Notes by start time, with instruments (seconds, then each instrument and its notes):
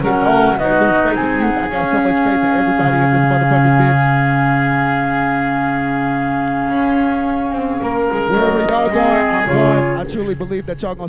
0.00 double bass F#3, clarinet C#4, oboe A#4, flute F#5
0.57 double bass B3, clarinet D#4, oboe F#4, flute D#5
1.14 double bass C4, oboe G#4, flute G#5
1.40 flute F#5
1.66 double bass C#4, clarinet C#4, flute F5
2.79 double bass C#3
6.68 double bass C#4
7.52 double bass C4
7.81 double bass A#3, oboe A#4
8.11 double bass G#3
8.34 double bass F#3, flute D#5
8.89 double bass G#3, clarinet C4, oboe G#4
9.45 double bass C#3, clarinet F4, flute C#5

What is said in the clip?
getting old and they lose faith in the youth. I got so much faith in everybody in this motherfucking bitch. Wherever y'all going, I'm going. I truly believe that y'all gonna